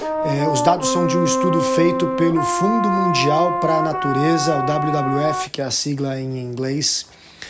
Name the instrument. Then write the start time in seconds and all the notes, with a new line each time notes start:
trombone
0.00 D#4
0.37 D4
0.79 C4
2.34 F4
3.91 F#4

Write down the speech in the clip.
É, os dados são de um estudo feito pelo Fundo Mundial para a Natureza, o WWF, que é a sigla em inglês.